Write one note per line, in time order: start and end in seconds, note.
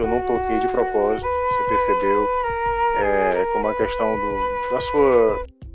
0.01 1.22 F#4
1.22 2.43 B4
2.43 3.02 A#4
3.02 3.33 G#4
3.33 3.63 A#4
3.63 5.44 B4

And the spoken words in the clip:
eu não toquei de propósito, você percebeu, é, como a questão do, da, sua,